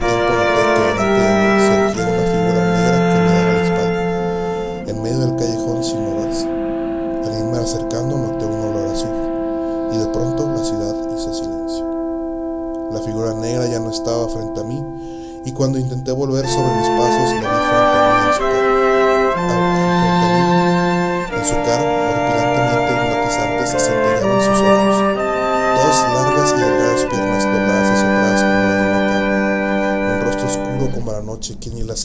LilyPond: <<
  \new Staff \with { instrumentName = "violin" } { \time 4/4 \tempo 4 = 62 d''4 e''4 f''2~ | f''4 g''2.~ | g''1~ | g''1~ |
g''4 a''4 g''4 e''4 | a''2 f''2~ | f''4 ais''4 a''2 | g''1 | }
  \new Staff \with { instrumentName = "flute" } { \time 4/4 ais'2 c''2~ | c''1~ | c''1~ | c''1~ |
c''2 d''4 c''4~ | c''2 ais'2~ | ais'8 c''8 d''4 dis''4 d''8 c''8 | b'1 | }
  \new Staff \with { instrumentName = "horn" } { \time 4/4 f'4 g'4 a'2~ | a'4 e'2.~ | e'1~ | e'1~ |
e'4 f'4 d'4 g'4 | f'2 d'2~ | d'4 g'2 fis'4 | d'1 | }
  \new Staff \with { instrumentName = "cello" } { \time 4/4 ais8 a8 g4 f2~ | f4 c'2.~ | c'1~ | c'1~ |
c'4 a4 b4 c'4 | f2 ais2~ | ais8 a8 g4 c'4 d'4 | g1 | }
>>